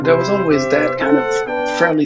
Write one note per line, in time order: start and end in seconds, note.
0.00 0.48 C3
0.00 0.48 E4
0.00 0.50 G4
0.00 0.50 C5
0.48 0.73 C4
0.48 0.96 G4
0.48 1.46 C5
0.48 0.98 E5
0.73 0.97 B3
0.99 1.45 A3
0.99 1.47 A4
0.99 1.47 F#5
1.45 1.93 B3
1.45 1.93 D4
1.45 1.93 B4
1.45 1.93 G5